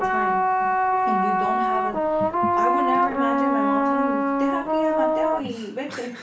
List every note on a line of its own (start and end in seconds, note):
0.00 1.93 F#4
1.93 2.32 D#4
2.32 3.10 F4
3.10 4.65 C#4
4.65 5.41 D#4